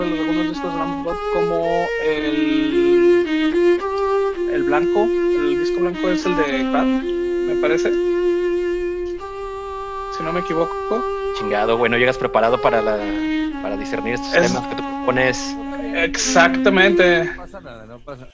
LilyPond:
\new Staff \with { instrumentName = "viola" } { \time 4/4 \tempo 4 = 111 dis'4 cis'4 gis'4 ais'4 | dis'4 f'4 dis'8 f'8 g'4 | f'2. dis'8 d'8 | c'4 f'2.~ |
f'4 g'2.~ | g'2. gis'4 | dis'4 cis'2.~ | cis'2 c'4 f'4 | }